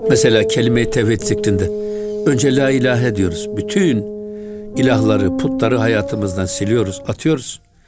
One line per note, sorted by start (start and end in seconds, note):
0.00 1.18 A3
1.20 4.73 G#3
4.74 5.91 C4
5.91 7.09 C#4